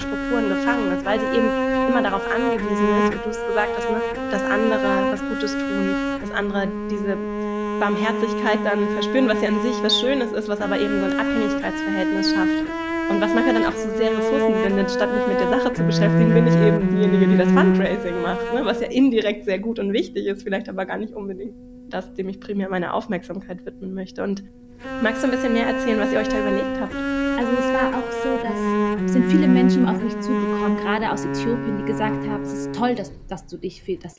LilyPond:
\new Staff \with { instrumentName = "cello" } { \time 4/4 \tempo 4 = 58 cis'4 c'4 ais8 gis8 ais4 | c'4 cis'4 gis2~ | gis2~ gis16 cis'4 dis'8.~ | dis'16 e'4 a4 b4 e8.~ |
e16 fis4 ais4 b4.~ b16~ | b1 | c'2 cis'8 c'8 ais8 gis8 | fis4 gis4 cis2 | }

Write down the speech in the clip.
Strukturen gefangen ist, weil sie eben immer darauf angewiesen ist, wie du es gesagt hast, ne, dass andere was Gutes tun, dass andere diese Barmherzigkeit dann verspüren, was ja an sich was Schönes ist, was aber eben so ein Abhängigkeitsverhältnis schafft. Und was manchmal dann auch so sehr Ressourcen bindet, statt mich mit der Sache zu beschäftigen, bin ich eben diejenige, die das Fundraising macht, ne? was ja indirekt sehr gut und wichtig ist, vielleicht aber gar nicht unbedingt das, dem ich primär meine Aufmerksamkeit widmen möchte. Und magst du ein bisschen mehr erzählen, was ihr euch da überlegt habt? Also es war auch so, dass sind viele Menschen auf mich zugekommen, gerade aus Äthiopien, die gesagt haben, es ist toll, dass, dass du dich für das